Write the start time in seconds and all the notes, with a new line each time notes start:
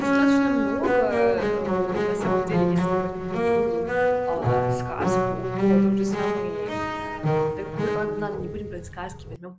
0.00 C#4
0.86 B3
1.10 A#3
1.40 G#3
1.66 F#3
1.95 G#3
2.23 F#3
2.52 F3
2.78 F#3
3.34 A#3
3.87 B3
4.43 B2
5.03 F#3
5.57 G3
6.13 G#3
6.68 D#4
7.23 D#3
7.77 G#3